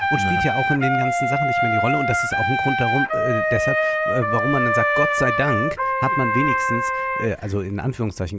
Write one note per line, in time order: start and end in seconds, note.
0.00 0.77 G5
0.80 2.30 F5
2.30 3.07 G5
3.09 4.21 D#5
4.21 5.74 D5
5.77 7.31 C5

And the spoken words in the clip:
und spielt ja, auch in den ganzen Sachen nicht mehr die Rolle. Und das ist auch ein Grund darum, äh, deshalb, äh, warum man dann sagt, Gott sei Dank hat man wenigstens, äh, also in Anführungszeichen